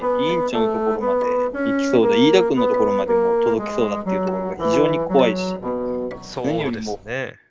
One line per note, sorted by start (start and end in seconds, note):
0.00 0.51 B3
0.52 0.99 A3
0.99 1.50 B3
1.53 2.01 C#4
2.01 2.52 A#3
2.55 3.06 B3
3.06 3.57 A#3
3.57 4.04 G#3
4.04 4.55 F#3
4.58 5.08 E3
5.08 5.59 F#3
5.61 6.12 B2